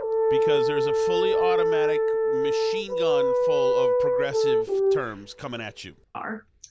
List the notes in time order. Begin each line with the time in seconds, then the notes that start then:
0.00 A4
2.88 B4
4.31 A4
4.68 G4